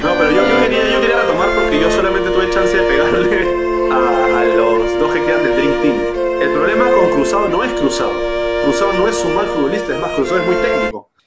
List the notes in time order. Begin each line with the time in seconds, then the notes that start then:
0.00 B3 D4 D5 G5
0.34 F5
0.69 C4 G4 C5 D#5
1.03 A#3
1.37 A3 F4 F5
1.69 D#5
2.02 A#3 A#4 D5
3.38 A3 C5
4.77 A#3 A#4 D5
6.12 A3 C5
7.50 A#3 A#4 D5
9.88 D#5
10.22 A3 C5 F5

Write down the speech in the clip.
No, pero yo, yo Eh. quería, yo quería retomar porque yo solamente tuve chance de pegarle a, a los dos que quedan del Dream Team. El problema con Cruzado no es Cruzado. Cruzado no es un mal futbolista, es más, Cruzado es muy técnico.